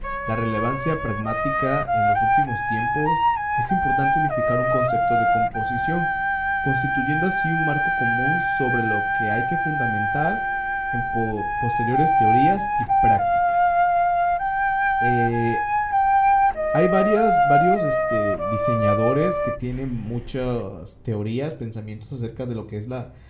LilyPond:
\new Staff \with { instrumentName = "flute" } { \time 4/4 \tempo 4 = 98 cis''2 dis''4 f''8 g''8 | gis''4 ais''8 gis''8 g''4 dis''4 | f''4 g''2.~ | g''1~ |
g''2~ g''8 gis''4 g''8~ | g''8 gis''8 g''8 f''2 g''8~ | g''4 gis''4 g''4 dis''4 | f''4 dis''4 d''2 | }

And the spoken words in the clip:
la relevancia pragmática en los últimos tiempos, es importante unificar un concepto de composición, constituyendo así un marco común sobre lo que hay que fundamentar en posteriores teorías y prácticas. Eh, hay varios este, diseñadores que tienen muchas teorías, pensamientos acerca de lo que es la,